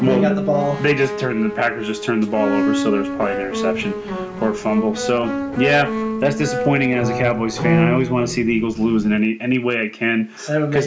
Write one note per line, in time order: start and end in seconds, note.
0.00 0.58 G3
0.59 2.33 G#3
2.33 3.20 C#4
3.23 3.50 B3
3.50 3.79 A3
3.80 4.08 G#3
4.08 4.37 F#3
4.37 4.66 G#3
4.66 4.94 A3
4.94 5.23 B3
5.23 5.52 C#4
5.54 5.83 B3
5.83 6.40 A3
6.40 6.98 B3
7.00 7.58 B2
7.60 8.18 E3